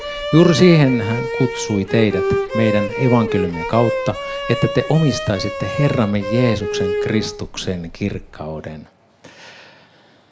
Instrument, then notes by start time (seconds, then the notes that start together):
violin
0.00 D5
0.82 A#4
1.87 G#4
2.10 G4
2.49 C5
2.89 A#4
3.28 G#4
3.52 A#4
3.71 C5
4.12 C#5
4.93 D#5
5.33 C#5
6.20 C5
6.59 G#4